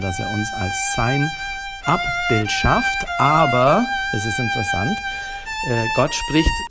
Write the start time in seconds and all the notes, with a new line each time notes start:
0.00 G5
1.83 F5
2.44 G5
3.06 F5
3.66 G5
5.45 A5
6.07 A#5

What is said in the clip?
dass er uns als sein Abbild schafft, aber, es ist interessant, äh, Gott spricht